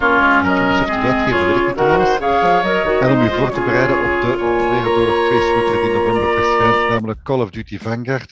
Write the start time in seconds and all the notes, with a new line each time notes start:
0.00 A#3 C#4 F4 C#5
0.20 G#3
0.43 F#3 A#4 D#5
0.86 G#3 C4 G#4
1.29 C#3 F4 C#5
1.74 D#3 F#4 A#4 F#5
1.98 C5
2.19 C#3 G#4 C#5 F5
2.41 F3
2.62 F#3 A#4 D#5
2.83 D#3 F#4
3.04 G#3 D#4 C5
3.29 F4
3.40 F#4
3.49 C#3 F4 G#4 C#5
4.37 A#2 C#5 G#5
4.82 A#3 A#5
6.14 D5